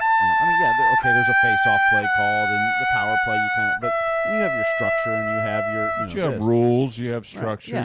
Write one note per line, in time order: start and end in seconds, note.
0.00 1.02 A5
1.02 2.02 G5
2.02 3.80 F#5
3.81 6.10 E5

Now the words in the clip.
You know, I mean, yeah, okay. There's a face-off play called, and the power play. You kind of, but and you have your structure, and you have your, you know, you have this. rules, you have structure, right.